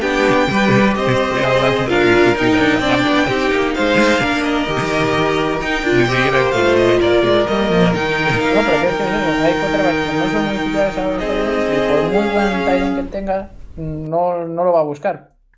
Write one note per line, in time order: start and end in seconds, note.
0.00 0.48 B3
0.00 0.48 D4
0.00 0.47 G4
0.00 0.94 G5
0.50 0.96 G3
0.50 1.42 G4
0.50 0.97 B4
0.95 1.89 C4
0.95 1.89 C5
0.95 1.88 D#5
1.42 1.88 G#4
1.88 2.35 D4
1.88 2.34 F4
1.88 2.80 A#4
1.88 2.35 F5
2.35 2.58 D#4
2.35 2.81 D#4
2.35 3.73 G5
2.58 2.79 D4
2.79 3.02 C4
2.79 3.27 D4
2.79 3.26 D5
3.07 3.28 B3
3.27 3.51 C4
3.27 4.19 D#4
3.27 3.74 G4
3.51 3.74 A#3
3.73 4.19 G#3
3.73 4.21 C5
3.73 4.42 F5
4.19 4.66 A#3
4.19 4.66 D4
4.19 6.07 A#4
4.42 5.59 D#5
4.67 5.60 D#3
4.67 5.61 G4
5.60 5.82 D#4
5.60 5.84 D#4
5.60 6.51 G5
5.82 6.05 D4
5.82 6.07 F4
6.07 6.29 C4
6.07 6.54 G4
6.07 6.32 D#5
6.29 6.51 A#3
6.29 6.99 C5
6.51 6.98 A3
6.51 7.47 F4
6.51 6.74 F5
6.76 7.00 D#5
6.99 7.22 A#3
6.99 11.17 A#4
6.99 7.47 D5
7.22 7.46 G#3
7.47 7.69 G3
7.47 7.94 A#3
7.47 7.93 D#5
7.69 7.93 F3
7.94 8.40 D#3
7.94 8.64 D#4
7.94 8.40 G5
8.40 8.86 A#3
8.40 8.86 F5
8.64 8.86 D4
8.86 11.20 D#3
8.86 12.11 D#4
8.86 11.18 G5
11.18 12.13 C4
11.18 13.04 G#4
11.18 12.11 D#5
12.11 13.05 C#4
12.11 13.07 C#4
12.11 13.04 F5